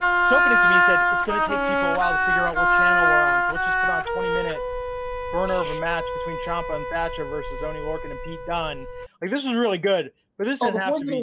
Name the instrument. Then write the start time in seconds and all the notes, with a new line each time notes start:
oboe
0.00 F4
1.27 D#4
1.48 C#4
1.99 F#4
2.54 F4
3.53 F#4
4.05 A#4
4.53 B4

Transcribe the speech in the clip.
this opening to me said it's going to take people a while to figure out what channel we're on. So let's just put on a twenty minute burner of a match between Ciampa and Thatcher versus Oney Lorcan and Pete Dunne. Like this was really good, but this oh, didn't have to be.